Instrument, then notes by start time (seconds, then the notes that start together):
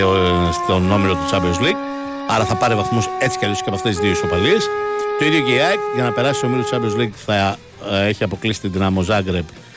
trombone
0.00 F4
0.80 C#4
2.38 F#4
3.95 G#4